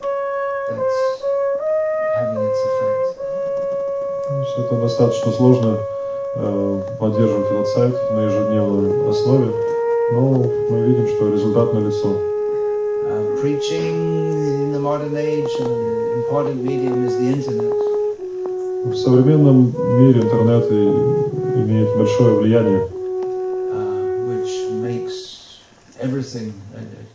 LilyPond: \new Staff \with { instrumentName = "horn" } { \time 4/4 \tempo 4 = 76 cis''4 c''8 cis''8 dis''4 c''4 | cis''1~ | cis''4 c''4 cis''4 gis'4 | ais'4 gis'2.~ |
gis'2. ais'4~ | ais'4 fis'4 gis'4 fis'4~ | fis'4 b'8 ais'8 gis'4 fis'8 b'8~ | b'8 ais'8 fis'2. | }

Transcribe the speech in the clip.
that's having its effect. То есть Это достаточно сложно э, поддерживать этот сайт на ежедневной основе, но мы видим, что результат налицо. Uh, preaching in the modern age, uh, the important medium is the internet. В современном мире интернет имеет большое влияние, uh, which makes everything, uh,